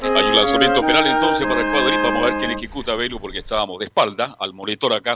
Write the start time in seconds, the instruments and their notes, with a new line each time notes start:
0.00 bassoon C4, clarinet G#4, oboe D#5, flute G#5
0.39 bassoon C#4, oboe C#5, flute F5
0.60 oboe C5
0.79 bassoon D#4, clarinet D#4, oboe A#4, flute G5
1.20 bassoon D#3
1.40 bassoon G#3, oboe C5, flute G#5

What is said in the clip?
¿eh? Hay un lanzamiento penal entonces para el cuadro. Vamos a ver quién ejecuta a Velu porque estábamos de espalda al monitor acá.